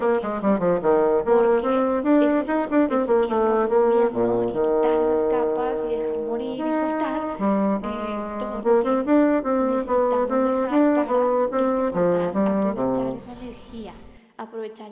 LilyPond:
\new Staff \with { instrumentName = "bassoon" } { \time 4/4 \tempo 4 = 146 ais8 gis8 g8 f8 dis4 ais4 | c'4 d'4 dis'8 d'8 c'8 ais8 | a4 ais4 ais,4 dis4~ | dis1 |
dis'2 g4 gis4~ | gis4 ais8 c'8 d'4 c'4 | b4 c'4 d'4 b4 | c'4 f4 g4 c4 | }